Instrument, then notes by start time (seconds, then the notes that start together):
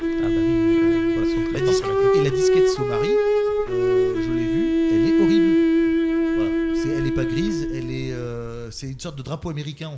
viola
0.00 E4
1.56 F#4
1.82 G4
2.29 F#4
2.75 G#4
3.68 F#4
4.14 E4